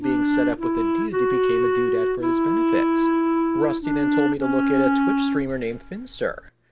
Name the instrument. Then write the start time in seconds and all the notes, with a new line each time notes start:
clarinet
0.00 D4
0.58 E4
1.10 F#4
2.19 E4
3.80 D4
4.36 C#4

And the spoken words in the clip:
being set up with a dude that became a dudette for his benefits. Rusty then told me to look at a Twitch streamer named Finster.